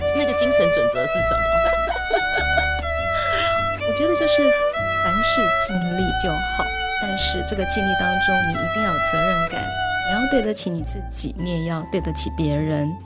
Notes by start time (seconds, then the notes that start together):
0.00 D5
0.94 E5
1.90 F#5
2.82 E5
3.80 D5
4.73 E5
5.68 F#5
7.60 G5
8.54 E5
9.50 F#5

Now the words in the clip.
那个精神准则是什么？我觉得就是凡事尽力就好，但是这个尽力当中，你一定要有责任感，你要对得起你自己，你也要对得起别人。